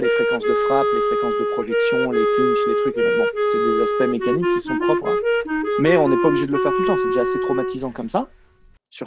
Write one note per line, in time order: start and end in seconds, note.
0.00 0.40 A#4
0.40 1.66 G#4
1.68 2.09 A#4
2.09 2.93 G#4
2.93 3.33 A#4
3.33 4.17 G#4
4.17 4.38 F#4
4.39 4.60 F4
4.64 4.79 D#4
4.79 5.00 F4
5.02 5.22 G#4
5.22 5.43 A#4
5.45 5.63 D#4
5.63 5.83 G#4
5.83 6.03 F#4
6.03 6.45 F4
6.51 7.77 F#4